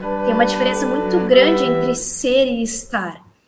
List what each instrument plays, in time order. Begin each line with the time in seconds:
0.00 cello G3, trombone D4, horn B4, oboe B4
0.68 horn A4
0.98 cello F#3
1.31 cello G3, trombone B3, horn G4, oboe E5
1.63 cello E3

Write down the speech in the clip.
Tem uma diferença muito grande entre ser e estar.